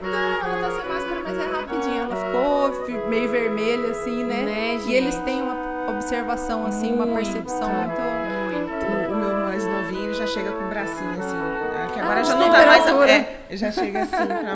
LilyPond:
<<
  \new Staff \with { instrumentName = "flute" } { \time 4/4 \tempo 4 = 145 cis''1 | fis''4 e''4 dis''8 cis''16 dis''16 e''4~ | e''1 | fis''1~ |
fis''4 e''4 fis''4 e''4 | b'4 e''4 d''4 cis''4 | b'4 cis''4 b'4 a'4~ | a'4 gis'4 cis''2 | }
  \new Staff \with { instrumentName = "oboe" } { \time 4/4 ais'4 gis'8 ais'8 b'4 ais'8 b'8 | cis''4 ais'4 b'2~ | b'1~ | b'1~ |
b'2~ b'8 a'8 gis'4~ | gis'4 a'4 e'4 a'4 | b'4. a'4 gis'8 fis'4~ | fis'4 e'2. | }
  \new Staff \with { instrumentName = "clarinet" } { \time 4/4 fis'4 gis'4 fis'8 f'8 fis'4 | cis'4 fis'2 gis'4~ | gis'1 | dis'1~ |
dis'4 e'4 dis'4 e'4~ | e'1~ | e'2~ e'8 d'8 cis'4 | b2 a4 b4 | }
  \new Staff \with { instrumentName = "bassoon" } { \time 4/4 fis4 f4 cis4 fis8 gis8 | ais4 fis4 b4 e4~ | e2. e'4 | b1~ |
b4 gis4 b4 e4 | e'8 d'8 cis'8 b8 a8 gis8 a4 | gis4 a4 e4 fis8 e8 | dis8 b,8 e4 a2 | }
>>